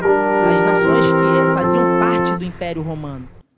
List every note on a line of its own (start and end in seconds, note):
0.00 0.40 G3
0.00 1.58 G4
0.00 1.59 A#4
0.06 0.82 D4
0.40 0.80 F3
0.81 1.60 E3
0.81 2.39 C4
1.59 2.41 F3
1.59 2.38 F4
1.59 2.41 A4